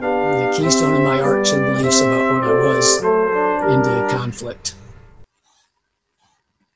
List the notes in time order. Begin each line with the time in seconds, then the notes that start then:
0.00 B3 D4 G4 F5
0.62 C4 E5
1.21 G3 B3 D5
1.81 C4 E5
2.41 A3 F#4 D5
2.72 G4
2.99 F#3 A3 A4 C5
3.31 D4
3.61 G3 G4 A#4